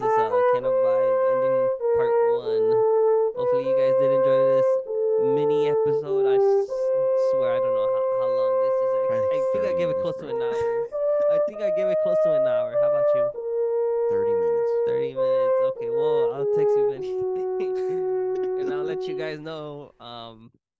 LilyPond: \new Staff \with { instrumentName = "horn" } { \time 4/4 \tempo 4 = 99 a'8 b'8 c''2 ais'4 | a'4. b'8 c''2 | a'2 g'4 c''4~ | c''1~ |
c''4 ais'4 d''4 dis''4~ | dis''4 d''4 ais'2~ | ais'4 c''4 ais'4 gis'4 | fis'1 | }